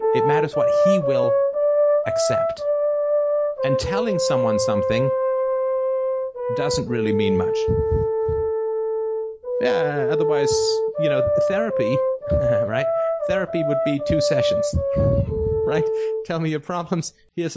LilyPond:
\new Staff \with { instrumentName = "horn" } { \time 4/4 \tempo 4 = 118 a'4 d''4 cis''4 d''4 | e''4 d''2 c''8 b'8 | c''1~ | c''8 b'4 a'2~ a'8~ |
a'2~ a'8 b'4 a'8~ | a'4. d''4. c''4 | d''4 e''4 d''8 e''4 d''8~ | d''4 cis''4 a'2 | }